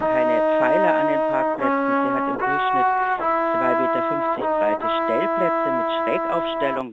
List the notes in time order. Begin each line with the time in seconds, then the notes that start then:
0.00 D#4
1.58 C#4
2.40 F#4
3.19 E4
4.40 D#4
4.80 E4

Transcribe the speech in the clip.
keine Pfeiler an den Parkplätzen. Sie hat im Durchschnitt 2,50 Meter breite Stellplätze mit Schrägaufstellung.